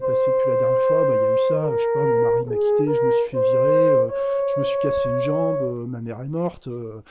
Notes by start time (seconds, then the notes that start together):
0.00 C5
1.63 A#4
2.47 G#4
2.87 A#4
3.33 C5
4.08 C#5